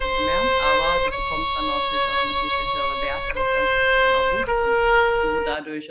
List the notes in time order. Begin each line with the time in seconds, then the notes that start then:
0.00 C5
1.11 C#5
3.35 C5
4.47 A#4